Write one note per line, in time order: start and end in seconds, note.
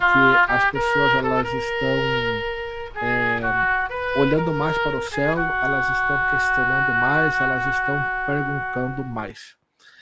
0.00 0.47 F4
0.47 0.71 G4
0.74 1.23 A#4
1.23 1.43 A4
1.43 2.90 A#4
2.94 3.41 G#4
3.41 3.89 F#4
3.89 4.37 B4
4.37 5.10 A#4
5.11 5.35 G#4
5.36 9.26 F#4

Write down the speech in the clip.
que as pessoas elas estão é, olhando mais para o céu, elas estão questionando mais, elas estão perguntando mais.